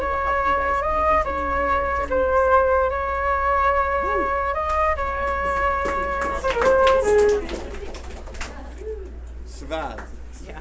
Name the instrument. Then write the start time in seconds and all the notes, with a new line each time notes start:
flute
0.00 C#5
0.82 D#5
1.24 C#5
2.09 C5
2.90 C#5
4.54 D#5
4.96 C#5
6.42 C5
6.53 A#4
6.62 C5
7.02 G#4